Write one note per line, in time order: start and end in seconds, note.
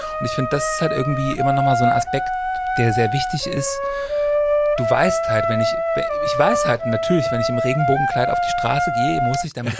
0.00 1.35 D#5
1.36 2.04 F5
2.04 3.39 F#5
3.40 4.07 C#5
4.08 4.75 D5
4.75 6.08 E5
6.08 6.76 D5
6.78 7.77 E5
7.77 7.94 F5
7.94 8.10 G5
8.10 9.45 F5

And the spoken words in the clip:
Und ich finde, das ist halt irgendwie immer nochmal so ein Aspekt, der sehr wichtig ist, du weißt halt, wenn ich, ich weiß halt natürlich, wenn ich im Regenbogenkleid auf die Straße gehe, muss ich damit